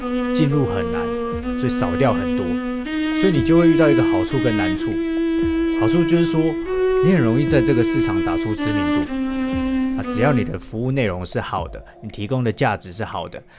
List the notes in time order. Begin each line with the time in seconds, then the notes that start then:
0.00 B3
0.50 A#3
1.42 B3
2.85 D#4
3.33 E4
4.30 D#4
4.79 E4
6.65 F#4
7.16 E4
8.57 D4
9.07 C4
10.03 B3